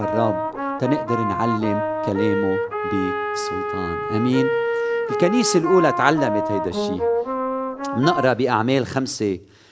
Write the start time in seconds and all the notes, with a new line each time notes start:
0.00 D#4
0.55 C#4
0.83 D#4
1.07 F4
1.62 D#4
2.14 A#4
2.71 G#4
4.32 A#4
5.08 G#4
5.62 F4
6.15 D#4
6.72 G#3
6.97 A#3
7.23 C4
7.77 C#4
8.02 F4